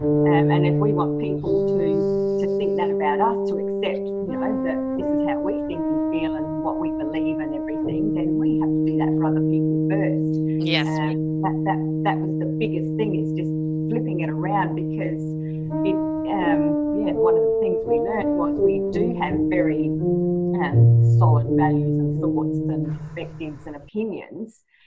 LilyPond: \new Staff \with { instrumentName = "tuba" } { \time 4/4 \tempo 4 = 84 d2 g2~ | g2 c'4 d'4 | dis'2. dis4~ | dis1~ |
dis1~ | dis2 dis'4 d'4 | a4 ais8 d'8 g8 f8 dis4 | f4 ais,4 d4 dis4 | }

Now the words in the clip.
Um, and if we want people to to think that about us, to accept, you know, that this is how we think and feel and what we believe and everything, then we have to do that for other people first. Yes. Um, that, that, that was the biggest thing is just flipping it around because it, um, yeah, one of the things we learnt was we do have very um, solid values and thoughts and perspectives and opinions,